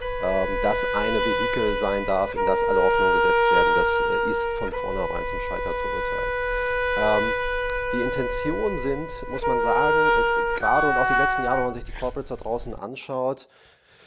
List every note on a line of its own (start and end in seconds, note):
0.00 2.35 B4
2.35 4.71 A#4
4.71 9.41 B4
9.41 10.59 A#4
10.60 11.78 F#4